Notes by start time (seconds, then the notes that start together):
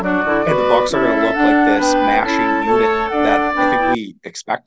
0.00 F#3 D4 F#4 D5
0.25 D3 E4
0.44 B3 F#4 B4
0.89 C#4 E4 A4 E5
1.33 D4 F#5
1.77 B3 B4 G5
2.21 C#4 E4 A4 A5
2.64 A3 A4 C#5
3.08 D4 D5 F#5
3.52 B3 D4 G5
3.78 E4